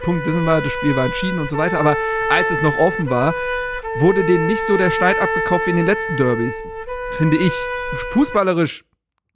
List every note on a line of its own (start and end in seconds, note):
0.00 1.52 B4
1.53 3.04 A4
3.06 3.81 B4
3.83 6.86 A4
6.87 8.38 B4